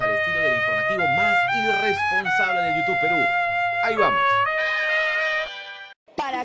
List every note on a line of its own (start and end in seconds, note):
0.00 0.98 D#5
0.98 1.47 F5
1.47 1.97 G5
1.97 2.22 G#5
2.24 2.49 F#5
2.49 3.96 F5
3.96 4.45 C#5
4.45 5.44 D#5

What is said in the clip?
al estilo del informativo más irresponsable del YouTube Perú. Ahí vamos para